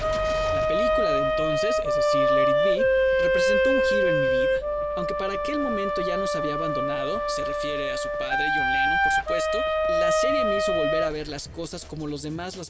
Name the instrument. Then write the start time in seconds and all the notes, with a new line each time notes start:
clarinet
0.00 D#5
1.84 D5
2.76 C5
4.60 D5
8.29 G5
9.25 D#5